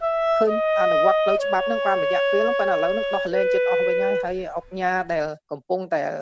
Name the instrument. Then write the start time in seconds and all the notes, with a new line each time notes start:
clarinet
0.00 E5
0.46 D#5
1.39 C#5
3.31 B4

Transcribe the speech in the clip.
ឃើញអនុវត្តផ្លូវច្បាប់នឹងបានរយៈពេលហ្នឹងប៉ុន្តែឥឡូវហ្នឹងដោះលែងចិត្តអស់វិញហើយហើយអង្គញាដែលកំពុងតែ